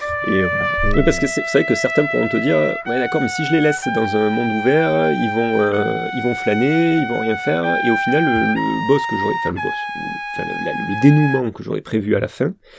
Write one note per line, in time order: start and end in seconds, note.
0.00 0.93 D5
0.93 2.83 E5
2.85 3.80 F#5
3.81 5.71 G5
5.71 7.62 F#5
7.63 8.55 G5
8.55 9.50 A#5
9.55 11.40 G#5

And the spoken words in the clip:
Et voilà. Et, Oui, parce que c'est vrai que certains pourront te dire, ouais, d'accord, mais si je les laisse dans un monde ouvert, ils vont, euh, ils vont flâner, ils vont rien faire, et au final, le, le boss que j'aurais, enfin le boss, enfin, le, dénouement que j'aurais prévu à la fin,